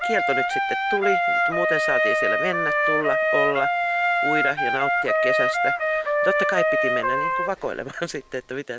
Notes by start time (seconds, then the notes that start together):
0.00 F5
0.49 G5
1.01 F5
1.51 D#5
2.52 D5
3.03 D#5
3.54 F5
4.56 G5
4.79 F5
5.07 D#5
5.53 F5
5.79 D#5
6.05 D5
6.54 D#5
7.02 C5